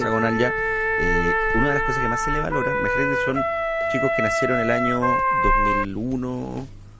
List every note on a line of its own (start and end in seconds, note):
0.00 2.48 A4
2.50 3.33 B4
3.34 5.01 E5
5.01 5.84 C5